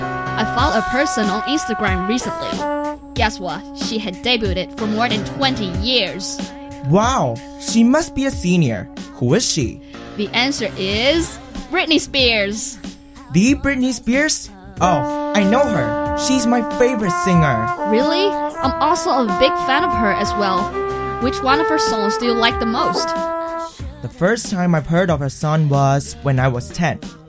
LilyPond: \new Staff \with { instrumentName = "trombone" } { \time 4/4 \tempo 4 = 81 fis'2. e'8 d'8 | cis'1~ | cis'1~ | cis'1~ |
cis'1 | d'2. f'4 | d'4 e'4 f'2 | g'4 a'4 g'8. f'16 e'4 | }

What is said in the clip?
I followed a person on Instagram recently. Guess what? She had debuted for more than 20 years. Wow, she must be a senior. Who is she? The answer is Britney Spears. The Britney Spears? Oh, I know her. She's my favorite singer. Really? I'm also a big fan of her as well. Which one of her songs do you like the most? The first time I've heard of her song was when I was 10.